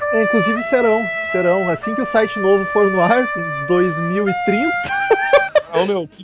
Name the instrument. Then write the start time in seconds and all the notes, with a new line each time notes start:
trumpet
0.00 D5
0.56 E5
1.82 D5
4.25 F5
4.88 G5